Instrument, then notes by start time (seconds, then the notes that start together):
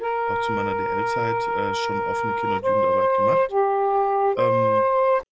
saxophone
0.00 A#4
2.62 C5
3.48 G4
4.35 C5